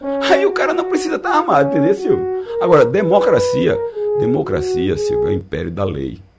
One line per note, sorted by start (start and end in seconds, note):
0.01 0.47 C#4
0.47 1.21 F#4
1.23 1.47 F4
1.47 1.96 C#4
1.96 2.45 F#4
2.46 2.95 A#4
2.95 3.69 B4
3.70 3.92 A#4
3.92 4.41 G#4
4.43 4.91 F#4
4.91 5.40 G#4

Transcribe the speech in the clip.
Aí o cara não precisa estar armado, entendeu, Silvio? Agora, democracia, democracia, Silvio, é o império da lei.